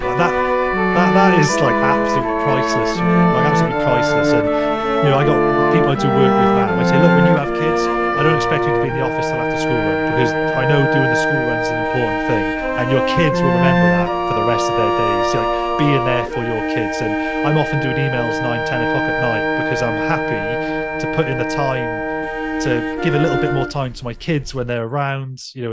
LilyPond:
<<
  \new Staff \with { instrumentName = "oboe" } { \time 4/4 \tempo 4 = 81 d''2. cis''4 | d''4 f''4 e''4 d''4 | e''4 f''4 d''2 | g''1~ |
g''2 a''4 ais''4~ | ais''2 g''2~ | g''1~ | g''2. f''4 | }
  \new Staff \with { instrumentName = "flute" } { \time 4/4 b'4 a'4 b'4 a'4~ | a'2~ a'8. g'16 f'4 | g'4 a'4 f'4 ais'4~ | ais'1~ |
ais'4 c''2 d''4~ | d''2 ais'2~ | ais'1~ | ais'1 | }
  \new Staff \with { instrumentName = "horn" } { \time 4/4 fis'2 e'2 | a4 d'4. cis'8 a4 | ais4 c'4 ais4 f'4 | dis'1~ |
dis'2 f'2~ | f'2 dis'2~ | dis'1~ | dis'2. f'4 | }
  \new Staff \with { instrumentName = "cello" } { \time 4/4 b4 fis4 gis4 a4 | f8 e8 d4 a4 d4 | g4 f4 ais4 ais,4 | dis1 |
dis'4 c'4 f4 ais4~ | ais2 dis'2 | dis1~ | dis2 dis'4 d'4 | }
>>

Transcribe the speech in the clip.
Like that that that is like absolute priceless for me like absolutely priceless. And you know i got people i do work with now i say look when you have kids i don't expect you to be in the office till after school run because i know doing the school run is an important thing and your kids will remember that for the rest of their days like being there for your kids. And i'm often doing emails 9 10 o'clock at night because i'm happy to put in the time to give a little bit more time to my kids when they're around, you know,